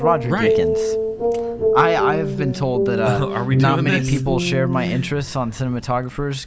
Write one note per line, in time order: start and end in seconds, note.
0.00 0.38 A#3
0.41 1.17 A3
1.19 1.58 A#3
1.59 1.98 A3
1.98 2.36 G3
2.36 2.72 F#3
2.72 3.49 G3
3.51 4.26 C3
4.26 5.02 F3